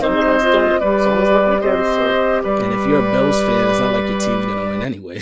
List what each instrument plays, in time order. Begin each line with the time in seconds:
0.00 bassoon C4, clarinet D#4, oboe C5, flute D#5
0.41 clarinet F4
0.80 bassoon G3, clarinet G4, oboe B4, flute D5
1.60 bassoon C4, oboe C5, flute D#5
2.43 bassoon G3, oboe B4, flute D5